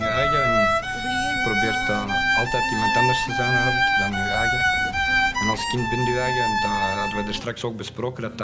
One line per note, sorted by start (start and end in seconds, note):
0.00 0.82 E5
0.82 2.05 F#5
2.08 2.45 G5
2.45 3.28 A5
3.28 4.11 G5
4.12 4.92 F#5
4.92 5.33 G5
5.34 5.55 B5
5.56 5.76 A#5
5.77 7.40 A5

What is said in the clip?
je eigen. En je probeert eh, altijd iemand anders te zijn eigenlijk dan je eigen. En als kind ben je eigen, dat hadden we er straks ook besproken, dat dat